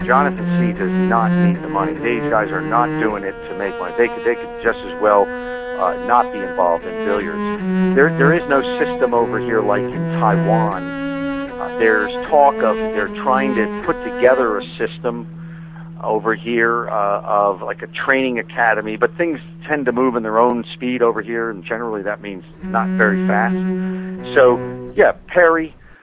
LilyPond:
\new Staff \with { instrumentName = "cello" } { \time 4/4 \tempo 4 = 77 fis8 f8 fis8 f8 dis8 d8 dis4 | ais2 b2~ | b8. a8 gis8 fis8 e8 b4 b,16~ | b,8. e4 cis'4 b4 a16~ |
a8. gis4 b4 e4~ e16~ | e1~ | e1~ | e4 fis2 b,4 | }